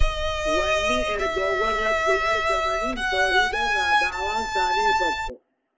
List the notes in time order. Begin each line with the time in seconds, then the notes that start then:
0.00 D#5
1.19 E5
2.96 F#5
3.52 G#5
4.12 A5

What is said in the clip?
واني إرقو الرب إرقمنين توحيد الرا دعوان ثاني تقو